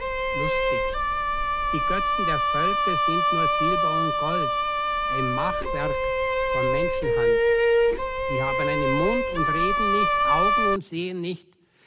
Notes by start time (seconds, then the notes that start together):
0.00 C5
0.93 D5
5.64 C5
7.02 A#4
7.97 C5
9.35 D5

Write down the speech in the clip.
lustig. Die Götzen der Völker sind nur Silber und Gold, ein Machwerk von Menschenhand. Sie haben einen Mund und reden nicht, Augen und sehen nicht,